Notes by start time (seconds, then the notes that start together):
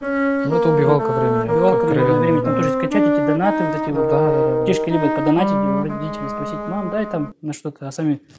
0.01 C#4
0.49 A#3
0.97 A3
1.47 A#3
1.96 B3
2.43 C4
2.89 D4
3.41 D#4
3.93 D#3
4.88 D#4
5.36 G3
5.88 G#3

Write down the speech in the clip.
Ну, это убивалка времени. убивалка, наверное, времени, там да. тоже скачать эти донаты, вот эти вот. Да, да, да. да. Детишки любят подонатить, у родителей спросить, мам, дай там на что-то, а сами